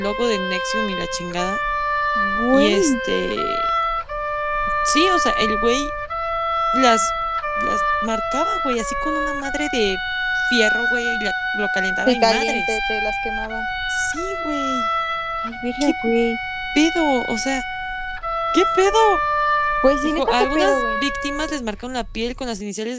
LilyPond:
\new Staff \with { instrumentName = "oboe" } { \time 4/4 \tempo 4 = 89 c''2 d''2 | c''4 e''4 d''2~ | d''4 e''2 d''4 | e''4 cis''4 fis''2~ |
fis''2 g''2 | fis''4 e''2 fis''4~ | fis''2. e''4 | d''2 cis''2 | }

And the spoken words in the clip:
logo de Nexium y la chingada. Y este, sí, o sea, el güey las, las marcaba, güey, así con una madre de fierro, güey, y la- lo calentaba y caliente, madres. te las quemaba. Sí, güey. Ay, verga, ¿Qué güey. pedo? O sea, ¿qué pedo? Güey, sí, Dijo, qué algunas pedo, víctimas les marcaron la piel con las iniciales